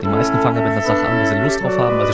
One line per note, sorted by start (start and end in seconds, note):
0.00 0.53 A2
0.00 0.81 C#4
0.00 0.54 E4
0.00 0.53 A4
0.53 0.80 A3
0.53 1.87 A4
0.53 1.59 E5
0.83 1.05 B3
0.83 1.06 D4
1.05 1.58 C#4
1.05 1.33 E4
1.36 1.46 F#4
1.46 1.60 G4
1.60 1.87 F#3
1.60 2.13 F#4
1.60 2.13 D5
1.87 2.13 G#3
1.87 2.13 B4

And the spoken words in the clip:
Die meisten fangen halt mit einer Sache an, weil sie Lust drauf haben, weil sie